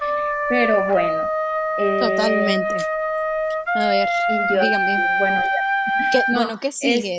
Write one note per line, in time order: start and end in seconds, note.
0.00 0.91 D5
0.94 3.65 D#5
3.65 4.56 F5
4.58 6.38 G5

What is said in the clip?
Pero bueno. Eh, Totalmente. A ver, dígame. Bueno, ya. ¿Qué, bueno, ¿qué sigue?